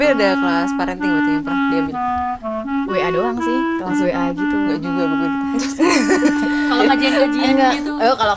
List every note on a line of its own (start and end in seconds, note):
0.00 0.96 C#4
0.97 1.42 D4
1.42 1.89 C#4
1.89 2.37 B3
2.40 2.64 A3
2.64 2.86 C#4
2.86 3.34 F#4
3.36 3.84 E4
3.84 4.08 D4
4.09 4.33 C#4
4.33 4.79 D4
4.79 5.75 C#4
5.78 8.16 D4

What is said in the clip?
Tapi ada kelas parenting berarti yang pernah diambil. WA doang sih kelas WA gitu Enggak juga aku pikir gitu. Kalau kajian-kajian Enggak. gitu. Oh, kalau